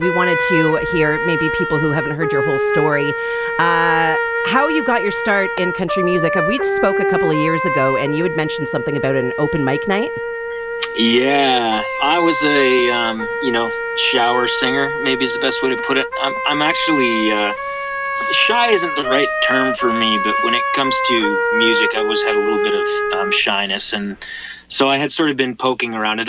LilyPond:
\new Staff \with { instrumentName = "trumpet" } { \time 4/4 \tempo 4 = 82 b'4 ais'2 gis'4 | ais'1 | d''4 g'4 c''4 ais'4~ | ais'1 |
c''2 ais'2~ | ais'2 c''2 | cis''2 dis''4 cis''4~ | cis''8 c''8 ais'4 gis'2 | }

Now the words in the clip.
we wanted to hear maybe people who haven't heard your whole story. Uh, how you got your start in country music? We spoke a couple of years ago, and you had mentioned something about an open mic night. Yeah, I was a um, you know shower singer. Maybe is the best way to put it. I'm I'm actually uh, shy isn't the right term for me, but when it comes to music, I always had a little bit of um, shyness, and so I had sort of been poking around it.